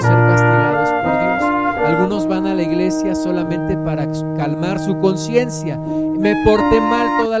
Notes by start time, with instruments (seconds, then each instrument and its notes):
0.00 tuba A#2, trombone D4, horn F4, trumpet A#4
0.68 tuba A#3, horn A#4, trumpet F5
1.03 tuba C4, trombone D#4
1.37 tuba D4, trombone F4
1.76 tuba A#3, trombone D4
2.08 tuba D#4, trombone D#4, trumpet G5
3.45 tuba D#3
5.85 tuba D#4
6.22 trumpet G#5
6.55 tuba D4, trombone F4, trumpet A#5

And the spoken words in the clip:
ser castigados por Dios. Algunos van a la iglesia solamente para calmar su conciencia. Me porté mal toda